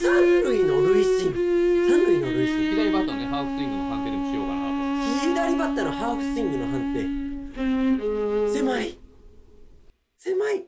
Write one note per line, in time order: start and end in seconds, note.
0.00 0.43 F4
0.43 1.32 F#4
1.34 2.22 F4
2.22 3.08 D#4
3.08 7.52 C#4
7.56 7.99 C4
7.99 8.87 G#3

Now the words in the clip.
三塁の累進三塁の累進左バッターのね、ハーフスイングの判定でもしようかなと。左バッターのハーフスイングの判定。狭い狭い